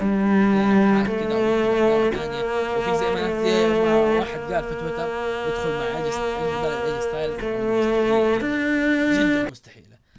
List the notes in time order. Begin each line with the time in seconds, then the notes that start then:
0.00 G3
1.06 A3
2.14 A#3
3.17 A3
4.22 A#3
7.40 A3
8.41 D4